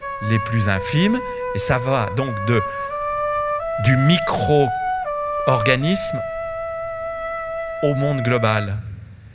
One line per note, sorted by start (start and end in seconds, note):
0.00 0.73 C#5
0.73 2.17 B4
2.17 2.88 C#5
2.88 3.59 D5
3.59 4.31 E5
4.36 5.04 F#5
5.04 5.77 D5
5.80 8.67 E5